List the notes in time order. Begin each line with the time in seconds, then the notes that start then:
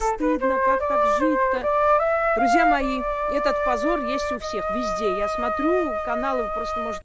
0.00 A4
0.19 B4
0.40 C5
0.79 D5
1.19 C5
1.62 D5
1.99 E5
2.37 F5
2.79 D5
4.40 D#5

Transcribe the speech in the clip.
стыдно, как так жить-то. Друзья мои, этот позор есть у всех, везде. Я смотрю каналы, просто, может